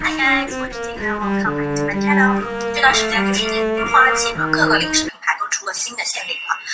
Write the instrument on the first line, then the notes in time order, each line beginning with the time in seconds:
cello
0.00 D#4
0.23 C#4
0.50 C4
0.71 A#3
0.99 G#3
1.21 G3
1.45 D3
1.92 G3
2.41 A#3
2.91 A3
3.14 G3
3.38 A3
3.87 A#3
4.36 D#3
4.81 D#4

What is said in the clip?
Hi guys，我是金源，Welcome back to my channel。这段时间就是樱花季嘛，各个零食品牌都出了新的限定款。